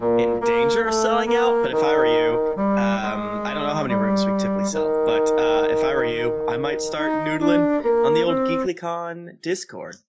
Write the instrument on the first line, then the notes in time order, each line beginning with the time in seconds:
bassoon
0.00 A#2
0.41 A#3
0.85 A3
1.25 A#3
1.70 D#3
2.55 G3
3.02 G#3
3.87 G3
4.71 D#3
6.97 D#4
7.39 D4
7.83 A#3
8.26 C4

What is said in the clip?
in danger of selling out. But if I were you, um, I don't know how many rooms we typically sell, but uh, if I were you, I might start noodling on the old GeeklyCon Discord.